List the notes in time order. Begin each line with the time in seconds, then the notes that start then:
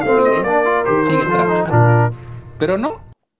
0.00 A3 C4 C5 F5
0.24 D#5
0.43 A#3 D4 A#4 D5
0.65 F4
0.85 D#3 G4 C5
1.08 C4
1.25 F3 F4 A4
1.48 D#4
1.68 A#2 D4 F4 A#4